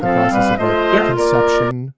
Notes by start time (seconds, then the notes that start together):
0.00 F3 C4 A4 F5
0.30 G3 B4
0.56 A3 F4 C5 D#5
1.16 A#3 A#4 D5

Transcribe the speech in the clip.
the process of like Yeah. conception